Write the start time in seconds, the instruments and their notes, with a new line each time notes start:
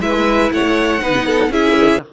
0.00 cello G#3, viola E4, violin B4 E5
0.51 cello A3, violin C#5 F#5
1.00 cello B3, viola D#4, violin B4
1.26 violin A4
1.49 cello C#4, viola E4, violin G#4 E5